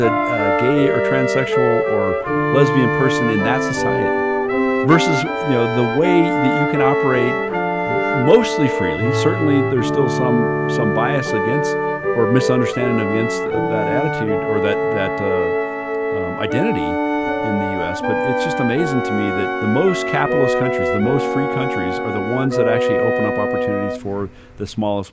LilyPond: <<
  \new Staff \with { instrumentName = "trumpet" } { \time 4/4 \tempo 4 = 80 f''4 e''2 d''4~ | d''2 e''8 f''8 g''4 | f''4 e''4 f''4 e''4~ | e''4 d''2.~ |
d''4 e''4 fis''4 e''4~ | e''2 fis''2 | g''4 fis''4. e''8 dis''8 e''8 | fis''2 dis''2 | }
  \new Staff \with { instrumentName = "horn" } { \time 4/4 e''8 d''4. cis''4 a'4~ | a'4 g'2 a'4~ | a'2.~ a'8 ais'8 | a'8 g'8 fis'2 a'4 |
b'4 a'2.~ | a'1 | b'4 fis'2.~ | fis'1 | }
  \new Staff \with { instrumentName = "trombone" } { \time 4/4 f'8 a'8 ais'4 a'8 g'8 f'4~ | f'8 e'8 d'4 c'8 d'8 e'4 | d'4 cis'4 d'2 | cis'4 a2 d'4 |
g'4 cis'4 d'4 cis'4~ | cis'2 d'2~ | d'4 cis'2 b4 | cis'2 b2 | }
  \new Staff \with { instrumentName = "tuba" } { \time 4/4 d'4 g4 a4 d4 | d'8 c'8 b4 c'4 cis'4 | d'4 a8 g8 f8 g8 a4 | a,4 d2 fis4 |
g8 a8 g8 fis8 e8 d8 a4~ | a2 d'4 cis'4 | b4 ais2 b4 | ais2 b2 | }
>>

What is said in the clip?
a, a gay or transsexual or lesbian person in that society versus, you know, the way that you can operate mostly freely. Certainly there's still some, some bias against or misunderstanding against uh, that attitude or that, that uh, um, identity in the US, but it's just amazing to me that the most capitalist countries, the most free countries, are the ones that actually open up opportunities for the smallest